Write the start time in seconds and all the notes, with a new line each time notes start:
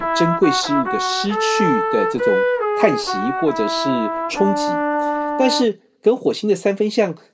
0.00 E4
0.42 F#4
0.65 E4
0.85 F#4
1.29 A4
2.18 B4
2.59 G#4
3.06 F#4
3.47 E4
4.35 D4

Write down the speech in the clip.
珍贵事物的失去的这种叹息或者是冲击，但是跟火星的三分相